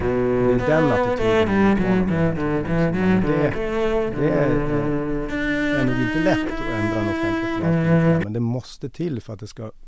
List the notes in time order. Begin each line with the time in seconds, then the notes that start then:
0.00 B2
0.59 B3
1.17 A3
1.47 G3
1.78 F#3
2.09 E3
2.35 D3
2.67 E3
2.93 F#3
3.22 D3
3.53 A3
4.12 D3
5.29 D4
5.87 D#4
6.49 E4
7.62 E3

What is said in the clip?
Och det är den attityden vi utmanar med den här typen av resonemang. Och det, det är, är nog inte lätt att ändra en offentlig förvaltning till det här. Men det måste till för att det ska